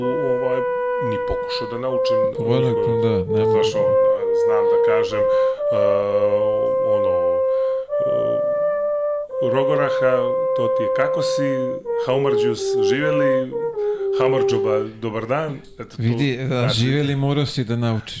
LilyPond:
\new Staff \with { instrumentName = "horn" } { \time 4/4 \tempo 4 = 129 b'1 | c''4 ais'2 a'4 | c''4 ais'2 c''4 | d''4 c''2.~ |
c''4 d''2. | c''1~ | c''4. ais'8 gis'4 g'4 | c''4 ais'8 gis'8 g'2 | }